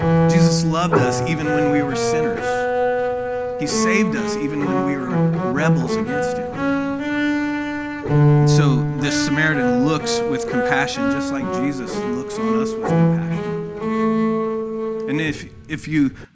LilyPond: \new Staff \with { instrumentName = "double bass" } { \time 4/4 \tempo 4 = 126 e2 b,4 b4 | ais4 b2~ b8. a16~ | a8. gis4 fis4 e8 fis8 e16~ | e16 a8 b4 cis'4 d'4~ d'16~ |
d'4 d2 d'4 | b4 ais4 b4 cis'4 | fis4 gis4 a4 e4 | gis4 a2. | }